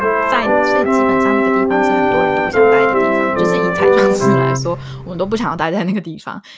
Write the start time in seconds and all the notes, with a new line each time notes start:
0.00 A3 E4 A4 C5
0.42 B3 D4 G4 D5
0.84 C4 E5
1.68 D4 G5
2.10 B3
2.52 A3 C4 A4 F5
2.91 G3 E4 E5
3.32 F3 A4 D5
3.76 G3 B3 G4
4.19 C3 E4 C5